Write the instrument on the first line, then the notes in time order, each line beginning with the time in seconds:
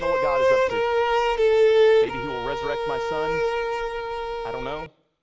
violin
0.00 C5
0.69 A#4
1.37 A4
2.08 A#4